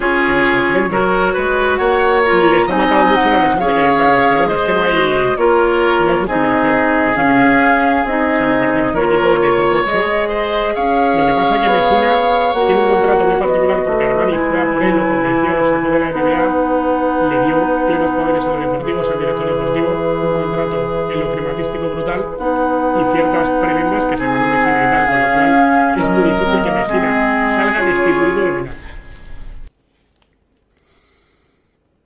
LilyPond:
<<
  \new Staff \with { instrumentName = "flute" } { \time 4/4 \tempo 4 = 67 cis''2 fis''8 ais''8 gis''8 fis''8 | f''4 dis''4 cis''4 dis''4 | f''4 dis''4 cis''4 dis''4 | f''2 fis''4 dis''4 |
gis''2 fis''2~ | fis''4 e''2.~ | e''4 fis''2 gis''8 fis''8 | f''4 dis''2 cis''4 | }
  \new Staff \with { instrumentName = "oboe" } { \time 4/4 gis'4 ais'8 b'8 cis''4 dis''4 | cis''4 c''4 ais'4 gis'4~ | gis'2 ais'8 cis''4 c''8 | cis''2. b'4~ |
b'1~ | b'1~ | b'2. gis'4~ | gis'4 ais'4 gis'2 | }
  \new Staff \with { instrumentName = "clarinet" } { \time 4/4 f'4 fis'4. f'8 dis'4 | gis'4. fis'8 f'4 dis'4 | cis'4 dis'4 f'4 gis'4~ | gis'2 fis'2 |
e'2 dis'2~ | dis'4 gis'2.~ | gis'4 dis'2. | cis'4. c'16 ais16 c'4 f'4 | }
  \new Staff \with { instrumentName = "bassoon" } { \time 4/4 cis'4 fis8 gis8 ais4 c'4 | cis'4 gis4 ais4 c'4 | cis'4 c'4 ais4 gis4 | cis'4 b4 ais4 b8 a8 |
gis8 fis8 e4 b2~ | b4 e2.~ | e4 b2 c'4 | cis'4 fis4 gis4 cis4 | }
>>